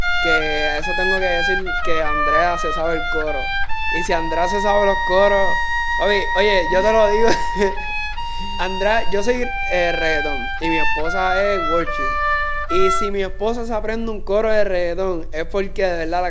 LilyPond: \new Staff \with { instrumentName = "oboe" } { \time 4/4 \tempo 4 = 147 f''4 g''4 gis''4 g''4 | f''8 dis''8 d''4 dis''4 f''4 | g''4 a''4 ais''2~ | ais''1~ |
ais''2. gis''4 | ais''2. g''4~ | g''2 a''4 f''4 | e''4 d''2 e''4 | }